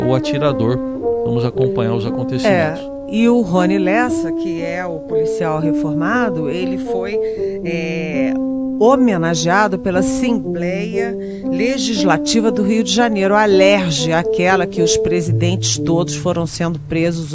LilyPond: \new Staff \with { instrumentName = "tuba" } { \time 4/4 \tempo 4 = 118 dis'8 d'8 c'4 ais4 g4 | c'4 cis'2 dis'4 | e'4 cis'4 a4 d'4 | b4 c'8 ais8 a8 g8 f4 |
c'4. b2 c'8~ | c'8 f4 g4 c'4 d'8~ | d'8 b4 cis'4 d'8 cis'8 b8 | a8 g8 a4 a,4 d4 | }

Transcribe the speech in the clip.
o atirador. Vamos acompanhar os acontecimentos. É, e o Rony Lessa, que é o policial reformado, ele foi. É, homenageado pela Assembleia Legislativa do Rio de Janeiro, a Alerge, aquela que os presidentes todos foram sendo presos